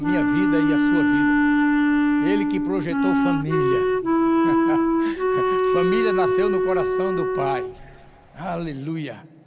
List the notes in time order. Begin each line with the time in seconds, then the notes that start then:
0.00 D4
2.86 C#4
3.47 F#4
4.02 E4
5.16 F#4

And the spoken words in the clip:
minha vida e a sua vida. Ele que projetou família. família nasceu no coração do Pai. Aleluia.